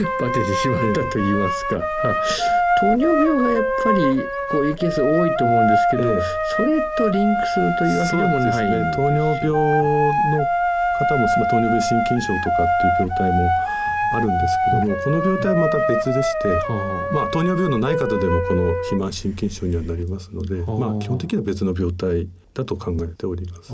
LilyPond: \new Staff \with { instrumentName = "flute" } { \time 4/4 \tempo 4 = 101 c''2 cis''4 dis''4 | f''4 dis''8 cis''8 c''4 cis''4 | dis''4 f''4 dis''2 | f''1 |
g''8 gis''4 f''2~ f''8~ | f''8 gis''8 f''4 fis''4 gis''4 | fis''4 cis''4 dis''4 e''8 dis''8 | cis''2 b'2 | }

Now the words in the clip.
バテてしまったと言いますか。糖尿病がやっぱりこういうケース多いと思うんですけど、ええ、それとリンクするというわけでもないね、糖尿病の方も、まあ、糖尿病心筋症とかっていう病態もあるんですけども、うん、この病態はまた別でして、はあ、まあ、糖尿病のない方でもこの肥満心筋症にはなりますので、はあ、まあ、基本的には別の病態だと考えております。